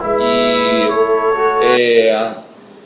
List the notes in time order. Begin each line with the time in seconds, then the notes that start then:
0.00 G#3 E4 B4 E5
0.88 A3 A4 C#5
1.35 F#4